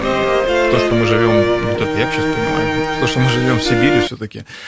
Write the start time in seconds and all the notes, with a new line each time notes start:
0.00 C4 G4 C5 D#5
0.23 A#3
0.46 A3 F4 F5
0.71 D#5
0.90 A#3 A#4 D5
1.30 A#2
1.78 D#3 D#4 G5
3.21 D#4
3.63 D4 F4 F5